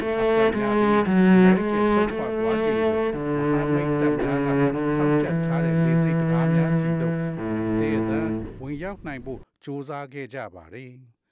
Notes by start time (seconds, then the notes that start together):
0.00 A3
0.53 G#3
1.06 F#3
1.56 G#3
2.10 A3
3.13 D3
4.22 C#3
4.73 D3
5.29 E3
7.37 A2